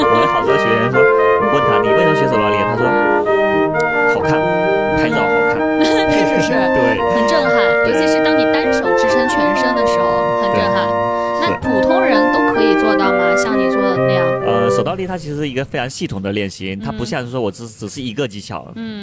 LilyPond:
<<
  \new Staff \with { instrumentName = "trumpet" } { \time 4/4 \tempo 4 = 129 d''4 dis''4 f''8 dis''8 d''4 | dis''4 c''4 ais'4 dis''4 | f''4 g''2 f''4 | g''2 a''4 ais''4 |
f''4 g''2 a''4~ | a''4 ais''2.~ | ais''4 a''8 g''8 a''4 g''4 | f''4 dis''8 d''8 dis''4 d''4 | }
  \new Staff \with { instrumentName = "horn" } { \time 4/4 ais'2 c''4 ais'4~ | ais'4 gis'4 f'4 g'4 | ais'1~ | ais'2 c''4 d''4~ |
d''4 dis''4. d''8 c''4 | d''8 dis''8 d''2.~ | d''4 c''4. ais'4 c''8 | d''4 c''8 b'8 c''4 b'4 | }
  \new Staff \with { instrumentName = "trombone" } { \time 4/4 f'4 g'4 f'2 | dis'2 d'4 dis'4~ | dis'8 d'8 dis'2 d'4 | dis'2. f'4 |
ais'2. a'8 g'8 | f'1~ | f'4 dis'4 f'4 g'4~ | g'1 | }
  \new Staff \with { instrumentName = "tuba" } { \time 4/4 ais4 g4 a4 ais8 gis8 | g4 gis4 ais8 gis8 g8 dis8 | ais4 dis8 f8 g8 dis8 ais4 | dis'4 d'4 c'4 ais4~ |
ais4 dis'4. c'8 f'8 dis'8 | d'8 c'8 ais2.~ | ais4 c'4 d'4 dis'4 | b4 c'4 c4 g4 | }
>>